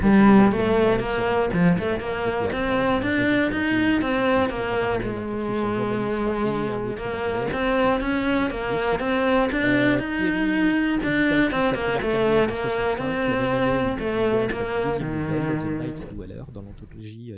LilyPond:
\new Staff \with { instrumentName = "cello" } { \time 4/4 \tempo 4 = 120 g4 a4 ais4 f8 a8 | ais4 c'4 d'4 dis'4 | c'4 ais4 gis2~ | gis2 ais4 c'4 |
cis'4 ais4 c'4 d'4 | dis'2 d'4 c'8 ais8 | a4 ais4 c'2 | a4 ais4 dis2 | }